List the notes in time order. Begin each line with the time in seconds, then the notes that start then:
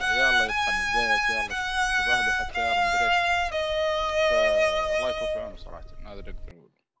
0.00 F#5
0.48 G#5
1.50 F#5
2.54 F5
3.50 D#5